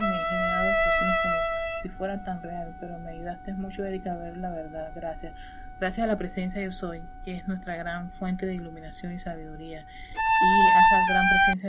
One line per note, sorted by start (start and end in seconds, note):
0.00 1.85 E5
1.85 10.15 F#5
10.16 11.07 A5
11.07 11.53 G5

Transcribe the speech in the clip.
me he generado situaciones como si fuera tan real, pero me ayudaste mucho, Erika, a ver la verdad. Gracias. Gracias a la presencia yo soy, que es nuestra gran fuente de iluminación y sabiduría. Y a esa gran presencia